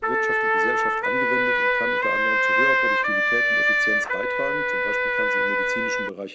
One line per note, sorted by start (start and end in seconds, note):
0.02 1.02 A4
1.02 2.02 B4
2.02 3.03 C5
3.03 4.05 D5
4.09 6.09 B4